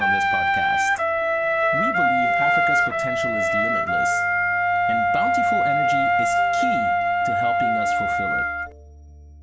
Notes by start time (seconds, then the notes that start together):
0.00 G5
0.98 E5
1.94 F5
2.90 E5
3.86 F5